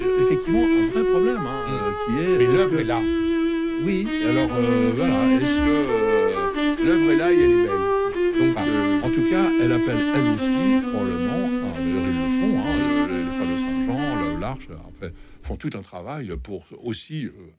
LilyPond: \new Staff \with { instrumentName = "viola" } { \time 4/4 \tempo 4 = 133 fis'4 e'4 fis'4 gis'4~ | gis'4 fis'4 e'2~ | e'4 dis'4 b4 c'4 | d'4 a'4 g'8 d'8 e'4 |
f'4 g'4 f'8 e'8 d'4 | e'2 d'4 c'4 | b2 c'2 | d'4 c'2 d'4 | }